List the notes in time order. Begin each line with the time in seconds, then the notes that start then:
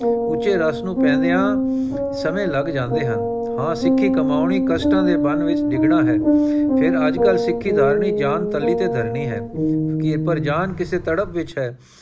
0.00 A#3
0.95 C4
1.91 C#4
2.89 A#3
3.81 C4
4.81 D4
5.73 D#4
6.23 D4
6.68 C4
7.16 A#3
7.66 G#3
8.60 A#3
9.54 D#3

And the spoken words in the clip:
ਉੱਚੇ ਰਸ ਨੂੰ ਪੈਂਦਿਆਂ ਸਮੇਂ ਲੱਗ ਜਾਂਦੇ ਹਨ। ਹਾਂ, ਸਿੱਖੀ ਕਮਾਉਣੀ ਕਸ਼ਟਾਂ ਦੇ ਬਨ ਵਿੱਚ ਡਿਗਣਾ ਹੈ। ਫਿਰ ਅੱਜਕੱਲ ਸਿੱਖੀ ਧਾਰਨੀ ਜਾਨ ਤੱਲੀ ਤੇ ਧਰਨੀ ਹੈ। ਫਕੀਰ ਪਰ ਜਾਨ ਕਿਸੇ ਤੜਪ ਵਿੱਚ ਹੈ,